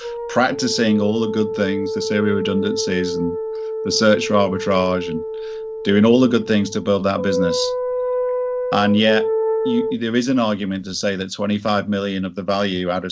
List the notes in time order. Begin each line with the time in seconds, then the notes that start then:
0.00 A#4
0.46 A4
7.14 B4
9.04 A4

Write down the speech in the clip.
practicing all the good things, the serial redundancies and the search for arbitrage and doing all the good things to build that business. And yet you, there is an argument to say that 25 million of the value out of